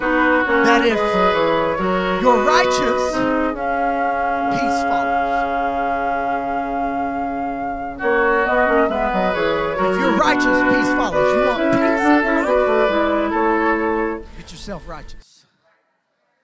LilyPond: <<
  \new Staff \with { instrumentName = "flute" } { \time 4/4 \tempo 4 = 135 b'4 cis''4 dis''4 cis''4~ | cis''4 dis''2. | f''1~ | f''1~ |
f''2 cis''4 dis''4 | e''8 dis''8 cis''2 b'4~ | b'4 d''4 e''4 fis''8 e''8 | d''2 cis''2 | }
  \new Staff \with { instrumentName = "oboe" } { \time 4/4 fis'2 b'2 | ais'4 b'2 gis'4~ | gis'1~ | gis'1~ |
gis'2 fis'2 | b'2 ais'4 fis'4~ | fis'4 b'4. a'4. | b'2 a'2 | }
  \new Staff \with { instrumentName = "clarinet" } { \time 4/4 dis'4 cis'4 gis'2 | fis'2. dis'4 | cis'1~ | cis'1~ |
cis'2. b8 cis'8 | b4 gis'4 fis'8 e'8 d'4~ | d'4 fis'4 e'4 d'8 e'8 | fis'4 e'2. | }
  \new Staff \with { instrumentName = "bassoon" } { \time 4/4 b4 ais4 gis8 fis8 e4 | fis4 b2 c'4 | cis'2 cis2~ | cis1~ |
cis2 ais4 b8 ais8 | gis8 fis8 e4 fis4 b,4~ | b,4 b4 cis'4 d'8 cis'8 | b8 a8 gis4 a2 | }
>>